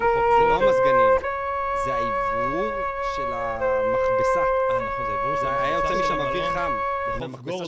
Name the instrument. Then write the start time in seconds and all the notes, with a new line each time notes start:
flute
0.00 A#4
0.59 C5
1.22 C#5
3.60 C5
4.79 C#5